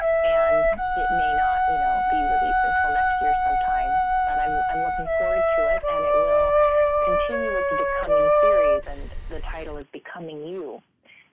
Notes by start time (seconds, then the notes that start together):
0.00 E5
0.76 F#5
5.05 E5
5.82 D5
7.30 C#5
8.07 D5